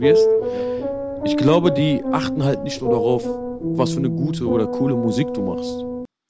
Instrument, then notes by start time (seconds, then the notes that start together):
tuba
0.01 A3
0.41 B3
0.80 C#4
1.20 D4
1.63 C#4
2.03 C4
2.40 C#4
2.84 A#3
3.23 B3
3.60 E3
4.46 B3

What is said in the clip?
wirst. Ich glaube, die achten halt nicht nur darauf, was für eine gute oder coole Musik du machst.